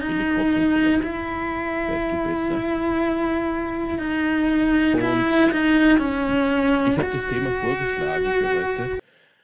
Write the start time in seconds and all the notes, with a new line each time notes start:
0.00 D#4
1.02 E4
3.99 D#4
5.00 E4
5.51 D#4
5.98 C#4
7.01 F#4